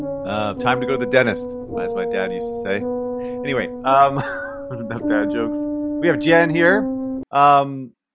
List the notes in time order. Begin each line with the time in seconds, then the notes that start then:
0.00 C#4
0.56 B3
1.72 A#3
2.79 B3
3.87 C#4
5.01 D4
6.66 C4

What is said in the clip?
Uh, time to go to the dentist, as my dad used to say. Anyway, um, enough dad jokes. We have Jen here. Um,